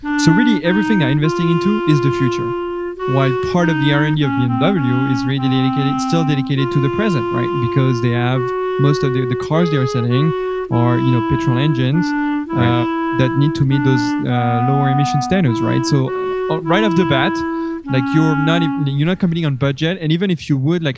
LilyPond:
\new Staff \with { instrumentName = "clarinet" } { \time 4/4 \tempo 4 = 101 d'4 dis'4 f'2~ | f'4 fis'4 dis'4 cis'8 c'8 | cis'4 c'2 f'4~ | f'2 fis'2 |
gis'4 fis'4 e'2 | d'4 e'2 d'4 | b2 e'4 fis'4 | e'2 cis'2 | }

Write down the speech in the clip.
So really, everything they're investing into is the future while part of the R&D of BMW is really dedicated, still dedicated to the present, right? Because they have most of the, the cars they are selling are, you know, petrol engines uh, that need to meet those uh, lower emission standards, right? So uh, right off the bat, like you're not even, you're not competing on budget, and even if you would, like